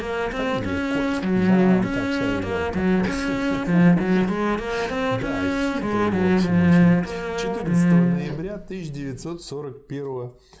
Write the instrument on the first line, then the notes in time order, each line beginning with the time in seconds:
cello
0.00 A#3
0.32 C4
0.64 C#4
1.22 F#3
1.83 C#4
2.42 A#3
2.74 F#3
3.07 C#4
3.66 F3
3.99 F#3
4.28 G#3
4.58 A#3
4.89 C4
5.21 C#4
5.82 G#3
6.12 F#3
6.42 F3
7.04 A#3
7.66 F3